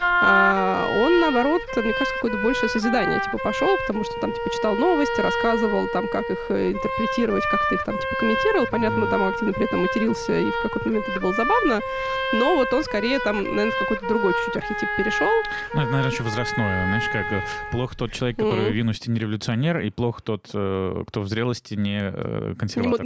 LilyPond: \new Staff \with { instrumentName = "oboe" } { \time 4/4 \tempo 4 = 107 f'4 ais'2 c''4 | b'4 g'4 c''4 ais'4~ | ais'1 | c''4 d''4 c''4. ais'8~ |
ais'4 c''4 ais'4. c''8 | d''4 c''2 b'4 | c''4 ais'4 gis'2 | ais'4 gis'2. | }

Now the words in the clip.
а, он, наоборот, мне кажется, какое-то большее созидание, типа, пошел, потому что там, типа, читал новости, рассказывал там, как их э, интерпретировать, как ты их там, типа, комментировал. Понятно, mm-hmm. там активно при этом матерился, и в какой-то момент это было забавно, но вот он скорее там, наверное, в какой-то другой чуть-чуть архетип перешел. Ну, это, наверное, еще возрастное, знаешь, как э, плохо тот человек, который mm-hmm. в юности не революционер, и плохо тот, э, кто в зрелости не консерватор.